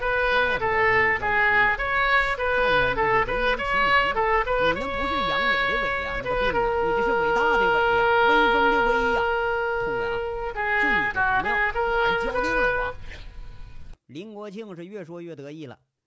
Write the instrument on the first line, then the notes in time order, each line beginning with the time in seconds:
oboe
0.00 B4
0.60 A4
1.21 G#4
1.78 C#5
2.37 B4
2.96 A4
3.27 B4
3.58 C#5
4.14 A4
4.46 B4
4.74 C#5
6.24 B4
6.53 A#4
10.54 G#4
11.14 F#4
11.43 G#4
11.74 A#4
12.33 B4